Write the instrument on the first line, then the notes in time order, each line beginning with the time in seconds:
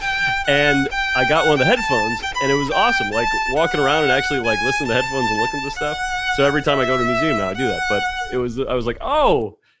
violin
0.00 G5
0.44 F#5
0.91 G5
1.35 F#5
1.55 G5
1.76 A5
2.22 G5
2.34 B5
2.70 G5
3.11 A5
3.56 F#5
4.43 G#5
4.85 A5
5.76 F#5
6.67 E5
7.54 F#5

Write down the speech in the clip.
and I got one of the headphones, and it was awesome. Like walking around and actually like listening to headphones and looking at the stuff. So every time I go to a museum now, I do that. But it was, I was like, oh.